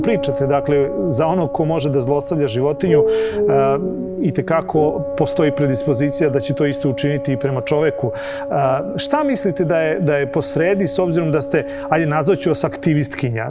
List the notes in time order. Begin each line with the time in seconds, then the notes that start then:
0.00 C#4
2.87 A3
3.32 G#3
3.78 F#3
4.77 C#4